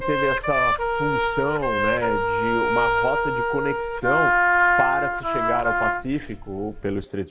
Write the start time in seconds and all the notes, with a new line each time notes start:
0.00 C5
0.42 D5
0.78 A#4
1.61 C5
2.00 A#4
4.02 F4
5.22 E4
5.62 F4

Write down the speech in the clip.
teve essa função né, de uma rota de conexão para se chegar ao Pacífico pelo Estreito